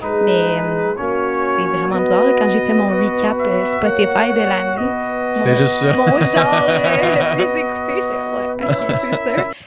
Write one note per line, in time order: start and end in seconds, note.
0.00 0.97 G#3
0.00 0.95 D#4
0.00 0.98 G#4
0.00 0.96 B4
0.96 1.91 A#3
0.96 1.91 C#4
0.96 2.86 F#4
0.96 1.90 C#5
1.90 2.87 B3
1.90 3.79 B3
1.90 3.33 D#5
2.86 8.59 F#4
2.86 3.81 B4
3.38 3.85 E5
3.79 4.75 A#3
3.79 4.80 C#5
3.79 4.76 F#5
4.76 8.60 B3
4.76 9.09 B4
4.76 8.57 D#5
8.60 9.53 C#4
8.60 9.53 E4
8.60 9.53 E5
9.09 9.53 A#4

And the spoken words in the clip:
Mais hum, c'est vraiment bizarre, là. Quand j'ai fait mon recap euh, Spotify de l'année, C'était mon- juste ça. Mon genre euh, le plus écouté, j'étais ouais, ok, c'est.